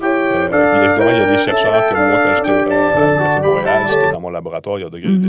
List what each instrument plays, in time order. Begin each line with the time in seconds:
0.00 tuba E4, trombone G4, horn C#5, trumpet G5
0.51 tuba D4, trombone A4, horn D5, trumpet F5
0.96 tuba E4, trombone A#4, horn C#5, trumpet G5
1.20 tuba D4, horn D5
1.47 tuba C#4, trombone A4, horn E5, trumpet A5
1.67 tuba A3, trumpet G5
1.94 tuba D4, horn D5, trumpet F5
2.36 tuba C#4 D4
2.43 trombone G4, trumpet G5
2.69 trumpet A5
2.94 tuba D3, trombone A4
3.19 trombone F#4
3.41 tuba G3, trombone G4, trumpet B5
3.65 trombone E4, horn E5, trumpet A5
3.82 trombone G4, horn D5
3.89 tuba A3, horn C#5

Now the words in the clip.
euh, évidemment, il y a des chercheurs comme moi, quand j'étais euh, à l'Université de Montréal, j'étais dans mon laboratoire, il y a des mhm.